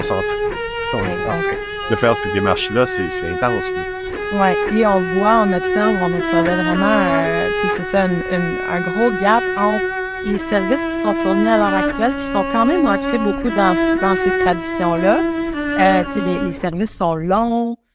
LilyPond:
\new Staff \with { instrumentName = "cello" } { \time 4/4 \tempo 4 = 116 gis'4 ais'4 gis'8 g'8 gis'4~ | gis'4 fis'2. | gis'4 fis'2. | e'8 dis'8 cis'4 gis'4 fis'4~ |
fis'1 | e'2~ e'8 d'8 cis'4~ | cis'2 e'4 fis'4 | e'2 d'4 cis'4 | }